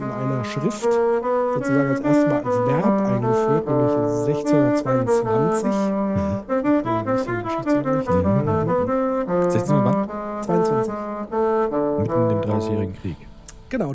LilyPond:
\new Staff \with { instrumentName = "bassoon" } { \time 4/4 \tempo 4 = 149 gis2 ais4 b4 | cis'4 d'4 b4 g4 | a4 d2 d'4 | c'8 ais8 a4 g2 |
c'8 d'8 e'8 c'8 f'8 e'8 d'8 c'8 | b8 g8 a8 b8 c'4 f4 | g4 gis4 a4 gis4 | a4 d4 e4 a,4 | }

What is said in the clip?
in einer Schrift sozusagen als erstes Mal als Verb eingeführt, nämlich 1622. Ich muss jetzt hier mal ein bisschen Geschichtsunterricht äh, machen. 16 und wann? 22. Mitten in dem 30-jährigen Krieg. Genau,